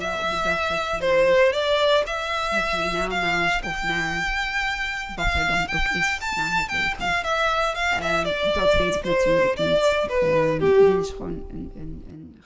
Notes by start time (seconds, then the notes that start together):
0.00 E5
1.00 C5
1.52 D5
2.06 E5
3.10 F5
3.63 G5
5.17 F5
5.68 G5
6.20 A5
6.68 G5
7.00 F5
7.23 E5
7.74 F5
8.01 E5
8.24 D5
9.04 C5
9.56 D5
10.08 B4
10.59 G4